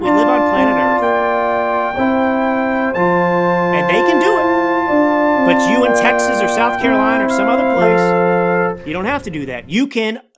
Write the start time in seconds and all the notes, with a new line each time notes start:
0.00 D4 F4 D5 A5
0.55 C4
0.99 A#3 G5
1.94 C4 E4 C5
2.93 F3 F4 A5
3.91 F4
4.40 E4
4.86 D4 D5
5.35 C4
5.82 A#3 G5
6.80 C4 E4 C5
7.29 F5
7.75 F3 A4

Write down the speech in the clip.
We live on planet Earth. And they can do it. But you in Texas or South Carolina or some other place, you don't have to do that. You can